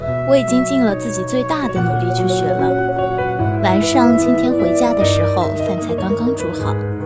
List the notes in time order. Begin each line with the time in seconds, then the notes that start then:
0.00 E5
0.90 C#5
1.81 F#5
3.59 E5
4.49 D5